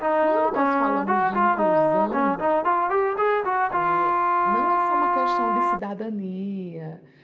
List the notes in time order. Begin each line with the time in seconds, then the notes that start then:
0.00 D#4
0.54 C#4
1.07 F#4
1.33 F4
1.57 D#4
2.12 C#4
2.39 D#4
2.64 F4
2.89 G4
3.17 G#4
3.44 F#4
3.72 F4